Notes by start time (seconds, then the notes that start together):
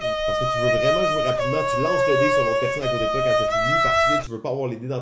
0.00 D#5
1.39 C#5
2.82 D#5
3.50 E5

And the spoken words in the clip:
Mm. parce que tu veux vraiment jouer rapidement tu lances le dé sur l'autre personne à côté de toi quand t'as fini parce que tu veux pas avoir les dés dans